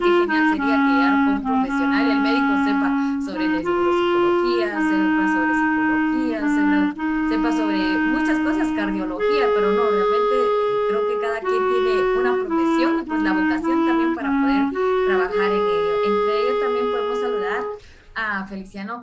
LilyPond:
\new Staff \with { instrumentName = "clarinet" } { \time 4/4 \tempo 4 = 108 f'8 dis'8 cis'4. c'8 cis'4~ | cis'2 dis'8 f'4.~ | f'8 dis'2. d'8~ | d'8 dis'2.~ dis'8~ |
dis'8 gis'2.~ gis'8~ | gis'8 fis'2 e'4 dis'8~ | dis'8 e'4 cis'4 fis'4 gis'8~ | gis'1 | }